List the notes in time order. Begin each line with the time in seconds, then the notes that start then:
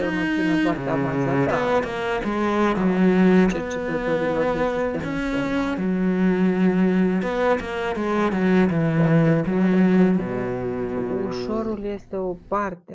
0.00 D#4
0.76 C#3
1.49 B3
1.83 A#3
2.24 G#3
2.76 F#3
3.51 B3
5.04 C#4
5.77 F#3
7.22 B3
7.60 A#3
7.96 G#3
8.32 F#3
8.70 E3
9.46 F#3
10.18 B2